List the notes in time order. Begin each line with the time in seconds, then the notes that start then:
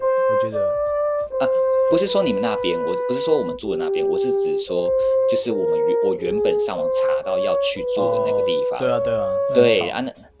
0.00 C5
0.52 D5
1.30 C5
2.06 B4
3.63 G4
4.67 C5
5.45 A#4
6.18 G#4
6.72 C5
7.22 C#5
7.75 B4
8.79 C#5